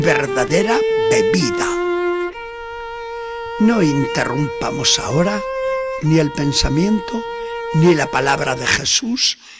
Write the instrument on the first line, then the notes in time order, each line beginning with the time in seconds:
violin
0.00 A4
0.26 G4
0.49 A4
1.39 F4
2.32 A#4
5.09 C5
6.04 A#4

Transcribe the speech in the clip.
verdadera bebida. No interrumpamos ahora ni el pensamiento ni la palabra de Jesús